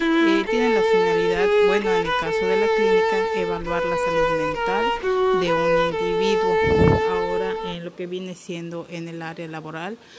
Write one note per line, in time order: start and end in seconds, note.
0.00 0.44 E4
0.46 1.36 A4
1.36 1.81 G#4
1.82 2.05 A4
2.05 2.25 B4
2.25 3.61 A4
3.65 4.54 B4
4.54 4.99 A#4
5.02 5.46 F#4
5.46 5.91 B4
5.91 7.73 A4